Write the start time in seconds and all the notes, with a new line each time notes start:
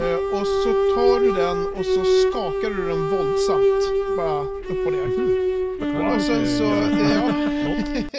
0.00 G4
1.76 F#4
2.31 G4
4.64 F#4
5.78 D4